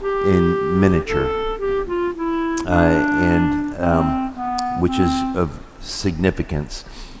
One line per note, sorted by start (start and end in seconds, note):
0.00 1.05 G4
1.05 1.59 A4
1.59 1.86 G4
1.86 2.13 F4
2.14 2.66 E4
2.66 3.74 D4
3.78 4.32 C4
4.33 4.83 B3
4.83 5.37 C4